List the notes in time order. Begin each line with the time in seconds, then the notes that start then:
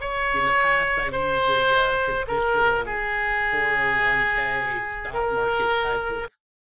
0.00 C#5
1.11 C5
2.27 A#4
2.85 G#4
5.13 A#4